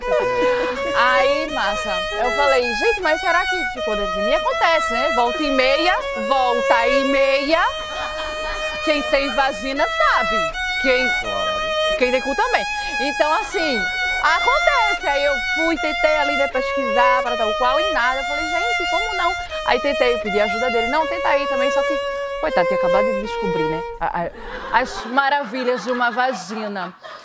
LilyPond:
\new Staff \with { instrumentName = "violin" } { \time 4/4 \tempo 4 = 80 b'4 cis''4 dis''4 e''8 gis''8 | fis''4 dis''4 e''4 dis''4 | cis''2 dis''2~ | dis''4 e''4 fis''4 dis''4 |
gis''2 fis''4 f''4 | fis''4 f''4 cis''4 dis''4 | f''2 dis''4 f''4 | cis''2 c''4 ais'4 | }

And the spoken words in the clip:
Pensei. Aí, massa, eu falei, gente, mas será que ficou dentro de mim? Acontece, né? Volta e meia, volta e meia. Quem tem vagina sabe. Quem Claro. quem tem cu também. Então, assim, acontece. Aí eu fui, tentei ali né, pesquisar para tal qual e nada. Eu falei, gente, como não? Aí tentei pedir ajuda dele. Não, tenta aí também, só que, coitado, tinha acabado de descobrir, né? as maravilhas de uma vagina.